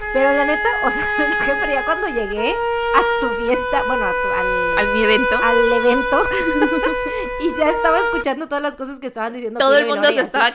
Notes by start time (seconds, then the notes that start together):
0.00 G#4
2.36 A#4
3.52 B4
7.65 A#4